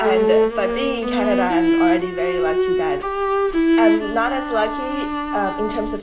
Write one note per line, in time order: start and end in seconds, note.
0.00 0.50 A3
0.50 1.00 A#3
1.02 1.50 B3
1.50 2.00 E4
2.00 3.00 F#4
3.01 3.51 G4
3.53 4.00 E4
4.00 6.00 D4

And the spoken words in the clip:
And but being in Canada, I'm already very lucky that I'm not as lucky um, in terms of